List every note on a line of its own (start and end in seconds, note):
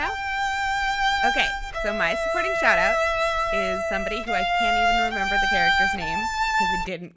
0.00 1.71 G5
1.73 4.26 E5
4.26 5.10 F5
5.10 5.96 G5
6.00 6.86 A5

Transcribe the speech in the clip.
out. Okay, so my supporting shout out is somebody who I can't even remember the character's name because I didn't